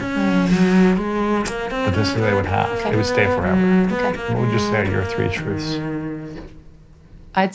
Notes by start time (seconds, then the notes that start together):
0.00 C#4
0.50 F#3
0.96 G#3
1.46 A#3
1.70 C4
1.94 C#4
2.18 B3
2.47 A#3
2.93 B3
3.43 F#3
3.90 B3
4.15 A#3
4.36 G#3
4.88 A#3
5.38 D#3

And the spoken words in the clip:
Mm. But this is what they would have. Okay. It would stay forever. Okay. What would you say are your three truths? I'd